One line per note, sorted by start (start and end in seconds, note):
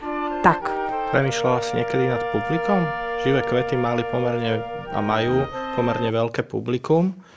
0.00 0.61 D4
0.00 0.60 F4
0.00 0.30 D5
0.00 0.61 A5
0.30 0.60 C5
0.60 1.21 D#4
0.60 0.89 G4
0.60 0.90 A#4
0.60 1.20 G5
0.89 1.20 A4
0.89 1.20 C5
1.20 4.89 A#3
1.20 5.50 A#4
1.20 4.87 D5
1.20 4.85 F5
4.85 5.51 D#4
4.85 5.46 G5
4.92 6.10 D#5
5.50 6.10 C4
5.50 6.10 C5
5.50 6.10 A5